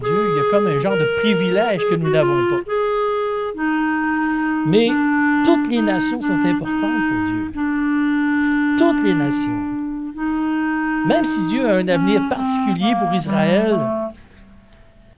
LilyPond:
\new Staff \with { instrumentName = "clarinet" } { \time 4/4 \tempo 4 = 136 gis'2 ais'2 | gis'8 fis'8 f'4 gis'2 | dis'2. d'4~ | d'4 dis'4 d'4 dis'4~ |
dis'4 d'2.~ | d'2. dis'4~ | dis'2. cis'4 | c'4 ais4 g4 a4 | }